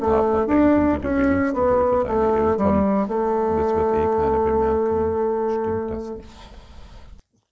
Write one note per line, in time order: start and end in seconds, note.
0.00 0.46 A3
0.46 0.98 D4
1.03 1.53 C#4
1.53 2.05 B3
2.07 2.57 A3
2.57 3.08 G3
3.08 6.18 A3